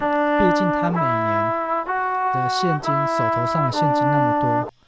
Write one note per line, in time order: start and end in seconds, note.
0.00 0.92 D4
0.95 1.86 E4
1.86 2.80 F#4
2.83 3.72 E4
3.72 4.66 D4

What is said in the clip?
毕竟它每年的现金手头上的现金那么多